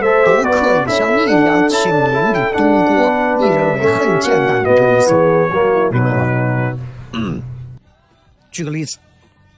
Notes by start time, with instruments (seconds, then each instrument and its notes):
0.00 tuba A3, trombone A4, horn C5, trumpet E5
0.24 trombone G4
0.42 tuba B3, trombone F#4, horn B4, trumpet D5
0.85 tuba C#4, trombone E4, horn A4, trumpet E5
1.27 tuba D4, trombone D4, trumpet F#5
1.68 tuba C#4, trombone E4, trumpet A5
1.90 trombone D4
2.13 trombone E4
2.34 trumpet G5
2.52 trombone D4, tuba D4, trumpet F#5
2.96 tuba B3, horn B4
3.39 tuba G3, trumpet E5
3.79 tuba A3, trombone C#4, horn A4
4.03 horn G4
4.22 tuba A#3, horn F#4, trumpet F#5
4.64 trombone B3, tuba B3, trumpet D#5
5.06 tuba E3, horn G#4, trumpet C#5
5.50 tuba F#3, trombone A#3, horn F#4
5.72 horn E4
5.92 tuba B2, trombone F#3, horn D#4, trumpet B4